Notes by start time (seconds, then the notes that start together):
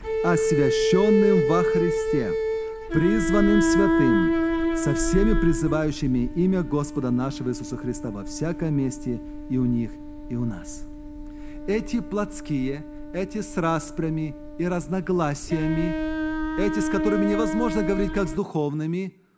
0.03 A4
2.89 E4
5.79 D4
15.49 D#4